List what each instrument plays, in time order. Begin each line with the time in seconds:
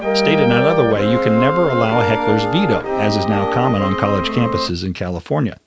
0.00 double bass G3, trombone A#3, saxophone D#5, oboe G5
0.48 saxophone D5
0.95 double bass G#3, trombone C4, saxophone C5, oboe F5
1.87 double bass A#3, trombone D4, saxophone A#4
2.37 saxophone G#4
2.81 double bass C4, trombone D#4, saxophone G4, oboe D#5
3.29 double bass A#3, trombone D4
3.76 double bass G#3, trombone C4, saxophone C5
4.23 double bass A3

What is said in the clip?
Stated another way, you can never allow a heckler's veto, as is now common on college campuses in California.